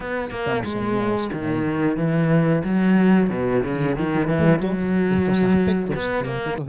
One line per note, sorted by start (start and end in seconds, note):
0.00 0.30 B3
0.30 0.63 A#3
0.64 1.30 G#3
1.32 1.97 D#3
1.97 2.63 E3
2.64 3.29 F#3
3.29 3.62 B2
3.63 3.96 C#3
3.96 4.27 D#3
4.27 4.59 E3
4.59 5.91 F#3
5.95 6.25 B3
6.25 6.58 A#3